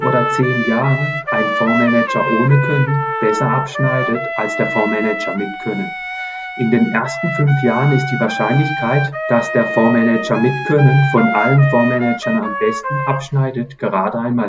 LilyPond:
\new Staff \with { instrumentName = "trumpet" } { \time 4/4 \tempo 4 = 145 a'4 d''4 e''4 d''4 | e''8 d''8 c''4 b'4 a'4~ | a'4 d''4 e''2~ | e''4 fis''2.~ |
fis''4 e''4 fis''2 | g''2 dis''2~ | dis''4 gis''4 g''4 f''4 | dis''4 f''8 dis''8 cis''4 c''4 | }